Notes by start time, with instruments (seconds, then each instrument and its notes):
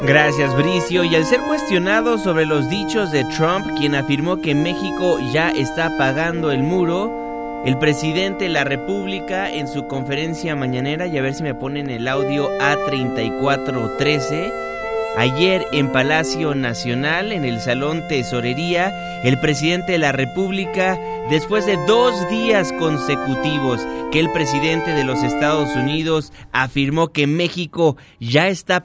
0.00 tuba A#3, saxophone F4, flute A#4, violin C#5
0.89 tuba C4, saxophone D#4, flute C5, violin G#5
1.39 tuba D4
1.79 tuba D#4, flute A#4, violin G5
2.71 tuba D#3
3.60 tuba D#4
4.46 tuba D4, saxophone F4, violin G#5
5.38 tuba D#4, saxophone D#4, violin G5
6.27 tuba A#3, saxophone D4, violin F5
12.10 tuba G3, saxophone G4, violin D5
12.57 flute D5
12.98 tuba C4, flute C5, violin E5
13.90 tuba A#3
14.79 tuba A3, saxophone A4
15.70 tuba C4, saxophone A#4
16.17 saxophone G4
16.58 tuba F3, saxophone A4, violin F5
20.62 flute A4
21.48 saxophone F4, flute C5, violin A5
22.39 tuba C4, violin G5
22.83 flute D5
23.30 saxophone E4, flute C5
23.75 flute A#4
24.19 tuba C#4, flute A4, violin A5
24.65 violin G5
25.08 saxophone D4, tuba D4, violin F5
25.55 violin G5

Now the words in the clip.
Gracias, Bricio. Y al ser cuestionado sobre los dichos de Trump, quien afirmó que México ya está pagando el muro, el presidente de la República en su conferencia mañanera, y a ver si me ponen el audio A3413, Ayer en Palacio Nacional, en el Salón Tesorería, el presidente de la República, después de dos días consecutivos que el presidente de los Estados Unidos afirmó que México ya está